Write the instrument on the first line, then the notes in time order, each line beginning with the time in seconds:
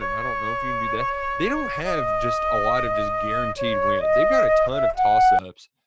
flute
0.00 C#5
1.84 D#5
3.56 C#5
4.00 D#5
4.69 E5
4.95 F#5